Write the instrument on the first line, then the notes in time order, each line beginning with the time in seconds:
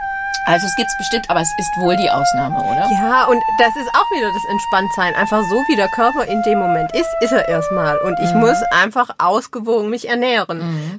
flute
0.00 G5
1.26 G#5
1.85 F5
2.49 G5
3.12 A5
3.74 A#5
4.98 A5
6.26 F5
6.89 E5
7.50 D5
8.11 F5